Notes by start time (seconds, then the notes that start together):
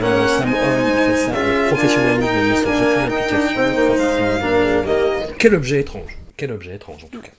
0.00 A#3 C#4 C#5 F#5
0.41 G#3 D#4 C5 G#5
1.31 C#4 F4 G#4 E5
1.74 D4 A#4 G#5
2.18 D#4 G5
2.63 A#3 D4 G#5
3.07 D#4 G5
3.29 D4
3.55 C4 C5
3.75 A#3
3.96 G#3 F5
4.40 A#3 D4 A#4
4.62 G#4
4.82 D#3 A#3 G4 D#5